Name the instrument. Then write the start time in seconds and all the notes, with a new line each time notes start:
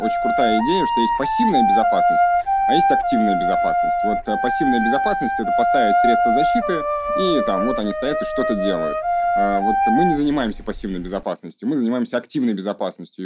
flute
0.00 F5
0.59 A#5
1.21 A5
1.52 G5
1.82 F5
2.45 G5
3.02 F5
4.25 G5
5.43 F5
6.61 D5
7.81 D#5
9.01 F5
9.60 G5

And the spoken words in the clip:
очень крутая идея, что есть пассивная безопасность, а есть активная безопасность. Вот пассивная безопасность– это поставить средства защиты, и там вот они стоят и что-то делают. Вот мы не занимаемся пассивной безопасностью, мы занимаемся активной безопасностью.